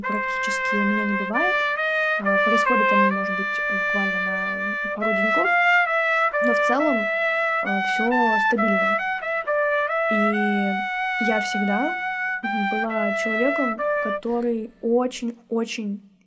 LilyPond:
\new Staff \with { instrumentName = "trumpet" } { \time 4/4 \tempo 4 = 135 c''2. d''4 | dis''4 d''4 c''4 d''4~ | d''2.~ d''16 e''8.~ | e''16 f''4 e''4 d''4 e''8.~ |
e''4~ e''16 fis''4 a''4 e''8.~ | e''16 fis''8 e''8 d''4 e''4 fis''8.~ | fis''1 | g''4 e''2 d''4 | }